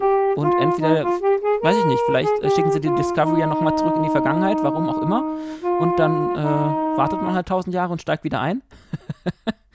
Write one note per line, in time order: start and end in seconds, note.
0.00 0.38 G4
0.40 0.78 F4
0.78 0.98 D#4
1.00 1.19 F4
1.19 1.39 G4
1.41 1.59 G#4
1.59 2.19 A#4
2.21 2.40 G#4
2.40 2.80 G4
2.81 3.19 F4
3.19 5.58 D#4
5.58 6.38 F4
6.39 7.39 D#4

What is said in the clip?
und entweder, weiß ich nicht, vielleicht äh, schicken sie die Discovery ja nochmal zurück in die Vergangenheit, warum auch immer. Und dann äh, wartet man halt tausend Jahre und steigt wieder ein.